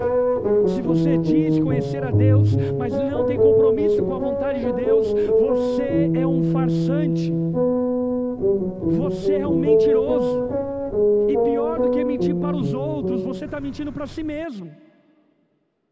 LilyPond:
\new Staff \with { instrumentName = "tuba" } { \time 4/4 \tempo 4 = 143 b4 gis8 fis8 e4 dis4 | cis4 gis,4 cis4 cis'8 b8 | a4 gis8 fis8 cis'4 b8 a8 | gis8 a8 b4 e2~ |
e2 b2 | g8 fis8 e8 fis8 g8 e8 a4 | b4 cis'4 gis4 ais4 | b4 f4 cis4 fis4 | }